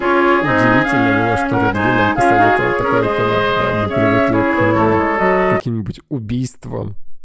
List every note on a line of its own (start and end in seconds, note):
0.00 0.43 C#4
0.00 0.43 F4
0.00 1.49 G#4
0.00 0.43 C#5
0.43 0.86 C4
0.43 0.84 D#4
0.43 0.83 D#5
0.83 1.71 C#4
0.83 1.72 C#4
0.83 1.48 F5
1.51 1.73 A#4
1.51 1.72 F#5
1.72 2.15 G#3
1.72 2.17 D#4
1.72 2.15 C5
1.72 2.15 G#5
2.15 2.37 C#4
2.15 2.38 F4
2.15 2.79 G#4
2.15 2.59 F5
2.37 2.57 D#4
2.37 2.59 F#4
2.57 2.79 F4
2.57 4.30 G#4
2.57 3.02 C#5
2.82 3.03 C#4
2.82 3.01 A#4
3.01 3.89 G#3
3.01 3.88 C5
3.01 3.88 D#5
3.89 4.53 C#4
3.89 4.32 C#5
3.89 4.32 E5
4.30 5.16 E4
4.30 4.74 G#4
4.30 5.18 C#5
4.54 4.75 B3
4.74 4.97 A3
4.74 5.60 A4
4.97 5.19 G#3
5.16 5.60 F#3
5.16 5.59 F#4
5.16 5.60 D#5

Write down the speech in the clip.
Удивительно было, что Редви нам посоветовал такое кино. Да, мы привыкли к э, каким-нибудь убийствам,